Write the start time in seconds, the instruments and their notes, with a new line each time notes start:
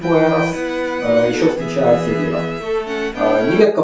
0.00 cello E3, viola E4, violin B4 G5
0.53 cello B3, violin F#5
1.04 cello B2, viola D#4
1.31 violin A4
1.56 cello E3, viola B3, violin G#4 E5
2.59 viola A3, cello A3, violin A4
2.86 viola C#4, violin F#5
3.13 cello B3, viola B3, violin D4 G5
3.38 viola A3, cello C#4, violin E4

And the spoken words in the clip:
фуэрос э, еще встречается вира. Э, нередко